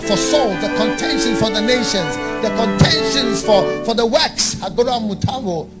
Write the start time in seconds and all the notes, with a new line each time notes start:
0.00 C4 E4 A4 E5
0.27 F#5
0.46 D4 B4 G5
0.52 B3
0.95 C#4 E4 A4
1.47 D4 F#5
1.71 C#4
1.96 B3 B4
2.17 A3
2.44 G3 E5
2.91 A3 C#4 A4
3.20 G4
3.40 D3 A3 F#4 D5